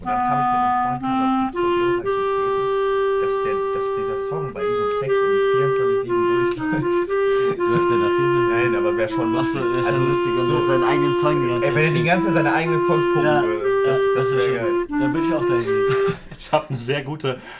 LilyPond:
\new Staff \with { instrumentName = "clarinet" } { \time 4/4 \tempo 4 = 119 b2 c'4 f'4 | g'1~ | g'4 gis'4 g'2 | f'4 dis'8 f'8 g'4 f'4~ |
f'2 e'4 f'4~ | f'1 | e'4 f'2 g'4~ | g'4 f'8 d'8 e'8 f'8 g'4 | }